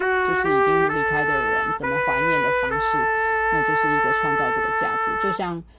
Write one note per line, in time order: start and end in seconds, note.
0.00 0.44 F#4
0.44 0.88 G4
0.88 1.78 A4
1.82 2.70 B4
2.70 5.39 A4